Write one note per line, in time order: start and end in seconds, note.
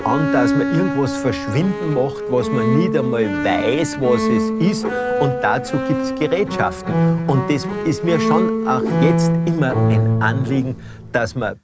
0.00 1.60 C#4
1.60 2.41 G#3
2.41 3.22 A3
3.22 4.03 D4
4.03 4.84 A3
4.88 5.66 B3
5.66 6.47 C4
6.48 6.88 F#3
6.90 7.30 E3
7.30 7.67 F#3
7.67 8.07 G#3
8.07 8.88 A3
8.89 9.70 E3
9.71 10.53 A2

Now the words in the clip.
an, dass man irgendwas verschwinden macht, was man nicht einmal weiß, was es ist. Und dazu gibt es Gerätschaften. Und das ist mir schon auch jetzt immer ein Anliegen, dass man